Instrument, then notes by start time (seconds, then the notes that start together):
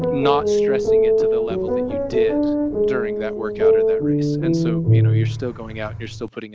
tuba
0.00 B3
0.21 A3
0.40 G#3
0.85 A3
1.49 F#3
1.67 B3
1.89 C#4
2.12 A3
2.29 D4
2.73 G#3
3.58 A3
3.99 D3
4.41 E3
4.86 A2